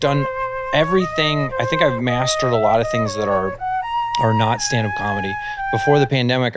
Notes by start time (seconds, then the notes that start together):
0.01 C5
0.77 C#5
0.99 D#5
1.50 C5
2.05 D#5
2.52 E5
2.81 D#5
3.05 C#5
3.58 F#5
3.81 A#5
4.57 G#5
5.56 G5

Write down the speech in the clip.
done everything. I think I've mastered a lot of things that are are not stand up comedy. Before the pandemic,